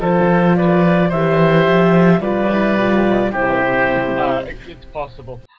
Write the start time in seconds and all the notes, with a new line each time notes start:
0.00 F3 F4 A4 C5
0.56 B4 D5
1.08 E3 G4 C5 E5
1.66 F3
2.20 G3 F4 B4 D5
2.51 E4
2.78 F4
3.31 C3 E4 G4 C5